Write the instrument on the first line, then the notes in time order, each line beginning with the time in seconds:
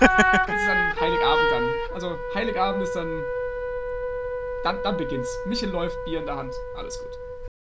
oboe
0.00 F#4
0.47 G#4
0.96 A#4
1.88 B4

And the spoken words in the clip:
Das ist dann Heiligabend dann. Also Heiligabend ist dann. Dann, dann beginnt's. Michel läuft, Bier in der Hand. Alles gut.